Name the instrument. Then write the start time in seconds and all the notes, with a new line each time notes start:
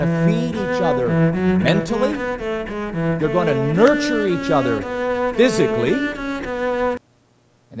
cello
0.00 E3
0.55 B3
1.07 E3
1.33 F#3
1.62 E3
1.87 G#3
2.15 B3
2.39 A3
2.68 G#3
2.93 E3
3.22 A3
3.75 D4
4.28 C#4
4.82 B3
5.34 A3
5.89 D4
6.16 C#4
6.44 B3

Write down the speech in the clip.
to feed each other mentally, they're going to nurture each other physically. And